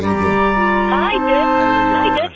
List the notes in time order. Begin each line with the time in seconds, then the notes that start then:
0.00 G3 G4 D5 A#5
0.55 F4
1.10 C4 D#4 C5 A5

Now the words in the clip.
you doing? Hi, Leora. Hi, Dick.